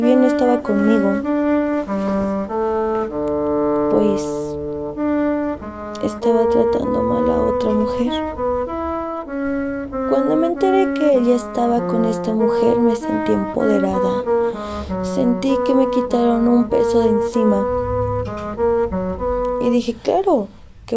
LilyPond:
\new Staff \with { instrumentName = "bassoon" } { \time 4/4 \tempo 4 = 97 d'4 cis'4 d'4 g4 | a4 d2. | d'4 gis4 ais4 b4~ | b4 dis'8 b8 e'4 cis'4 |
c'4 cis'4 gis4 f4 | ais4 dis'4 cis'8 b8 ais8 gis8 | fis4 b4 gis4 ais4 | b4. gis8 ais8 fis8 b4 | }